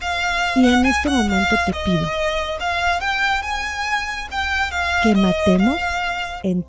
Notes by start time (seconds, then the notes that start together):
0.01 F5
0.63 F#5
0.83 G#5
1.07 F#5
1.28 F5
1.72 D#5
2.60 F5
3.00 G5
3.42 G#5
4.31 G5
4.71 F5
5.14 D#5
5.58 F5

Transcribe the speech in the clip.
Y en este momento te pido que matemos en